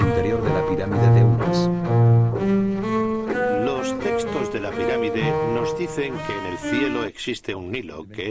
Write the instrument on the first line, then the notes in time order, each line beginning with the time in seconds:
double bass
0.00 A#3
0.46 D#3
0.94 A#2
1.43 F3
1.86 A#2
2.38 G3
2.82 A3
3.32 B3
3.76 C4
4.02 A#3
4.25 G#3
4.73 A#3
5.21 D#3
6.15 D#4
6.62 D4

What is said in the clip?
interior de la pirámide de Unas. Los textos de la pirámide nos dicen que en el cielo existe un Nilo, que